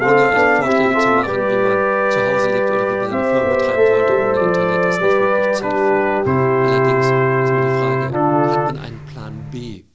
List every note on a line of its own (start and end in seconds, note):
0.00 0.32 A3
0.00 0.33 C4
0.00 0.62 A4
0.00 0.62 F5
0.33 0.63 B3
0.33 0.65 D4
0.62 1.26 C4
0.62 0.93 E4
0.62 0.93 G4
0.62 1.23 E5
0.93 1.25 F4
0.93 1.25 A4
1.23 3.10 G3
1.23 3.76 G4
1.23 3.11 B4
1.23 3.10 D5
3.10 3.42 C4
3.10 4.99 C5
3.10 4.36 E5
3.44 3.75 B3
3.75 4.06 A3
3.75 5.01 A4
4.07 4.38 G3
4.36 4.98 F3
4.36 5.61 D5
4.98 6.23 G3
4.98 5.62 G4
4.98 5.62 B4
5.61 6.24 D4
5.61 8.09 G4
5.61 6.24 B4
6.25 8.11 C3
6.25 8.11 E4
6.25 8.13 C5
8.09 8.73 D3
8.09 8.73 D4
8.09 8.72 F4
8.09 8.76 A4